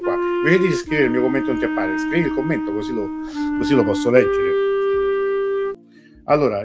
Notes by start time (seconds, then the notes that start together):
0.00 F4
0.86 D#4
3.31 D4
4.12 G4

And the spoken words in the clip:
qua. Invece di scrivere il mio commento non ti appare, scrivi il commento così lo, così lo posso leggere. Allora,